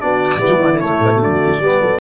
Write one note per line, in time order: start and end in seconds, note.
0.00 0.37 B3
0.00 0.38 D4
0.00 0.39 F#4
0.00 0.79 D5
0.37 0.57 G3
0.37 0.79 B3
0.37 1.19 E4
0.60 0.80 E3
0.79 0.99 A3
0.79 1.62 A3
0.79 1.20 C#5
0.99 1.18 A2
1.18 1.58 D3
1.18 1.60 F#4
1.18 1.99 D5
1.59 1.79 G3
1.59 1.99 B3
1.59 1.81 G4
1.81 1.99 F#3
1.81 1.99 A4